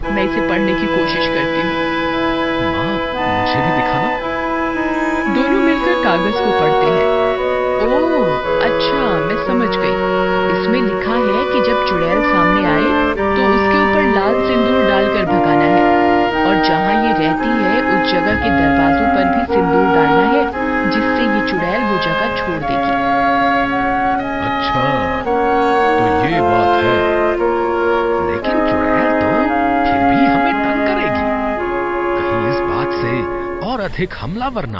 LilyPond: <<
  \new Staff \with { instrumentName = "flute" } { \time 4/4 \tempo 4 = 57 gis''2. a''4 | gis''2 fis''8 e''8 dis''4 | cis''2~ cis''8 d''4.~ | d''8 ais''4 dis''4 f''4 g''8~ |
g''8 gis''4 f''4 fis''4 gis''8~ | gis''4. f''4 fis''8 gis''4 | fis''4 f''8 dis''8 cis''4 dis''4 | f''4 dis''4 cis''2 | }
  \new Staff \with { instrumentName = "oboe" } { \time 4/4 b'1~ | b'4 cis''2~ cis''8 b'8~ | b'4 ais'4. b'4 d''8 | c''8 d''4 c''4 ais'4.~ |
ais'8 gis'2 ais'4 gis'8~ | gis'8 c''4 cis''4. dis''4 | cis''4 c''4 ais'4 gis'4~ | gis'1 | }
  \new Staff \with { instrumentName = "clarinet" } { \time 4/4 e'2. b4 | e'2 fis'2 | gis'4 fis'2~ fis'8 d'8~ | d'8 g'2 f'4 dis'8~ |
dis'4. cis'8 c'8 cis'4 dis'8~ | dis'8 gis'2.~ gis'8 | cis'8 dis'8 f'2 dis'4~ | dis'8 cis'4 c'8 f'2 | }
  \new Staff \with { instrumentName = "bassoon" } { \time 4/4 e2 e'4 dis'4 | e'8 dis'8 cis'8 b8 ais4 b4 | e4 fis4. b4. | a8 g4 c'4 d'4 dis'8~ |
dis'8 c'4 cis'4 ais4 c'8~ | c'8 gis4 cis'2 c'8 | ais4 a4 ais4 c'4 | cis'4 gis4 cis2 | }
>>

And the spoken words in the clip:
मैं इसे पढ़ने की कोशिश करती हूँ। माँ मुझे भी दिखाना? दोनों मिलकर कागज़ को पढ़ते हैं। ओ अच्छा मैं समझ गई। इसमें लिखा है कि जब चुड़ैल सामने आए तो उसके ऊपर लाल सिंदूर डालकर भगाना है। और जहाँ ये रहती है, उस जगह के दरवाजों पर भी सिंदूर डालना है, जिससे ये चुड़ैल वो जगह छोड़ देगी। अच्छा तो ये बात है। लेकिन चुड़ैल तो फिर भी हमें तंग करेगी। कहीं इस बात से और अधिक हमलावर ना